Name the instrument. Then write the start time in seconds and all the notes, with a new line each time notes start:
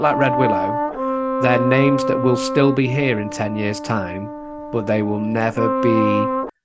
trombone
0.00 D4
0.94 C4
2.79 D4
5.54 C4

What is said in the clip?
like Red Willow, they're names that will still be here in 10 years' time, but they will never be